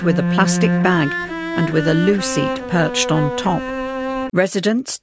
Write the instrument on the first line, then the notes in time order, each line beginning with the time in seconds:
cello
0.00 F3
0.87 F4
1.28 E4
1.71 D4
2.17 C4
2.59 B3
3.46 C4